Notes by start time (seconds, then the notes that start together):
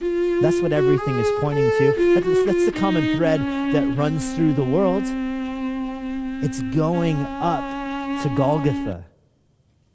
0.01 F4
0.74 F#4
0.97 G#4
1.51 A4
1.97 F4
2.22 F#4
2.48 F4
2.74 D#4
3.21 C#4
3.97 C4
6.92 C#4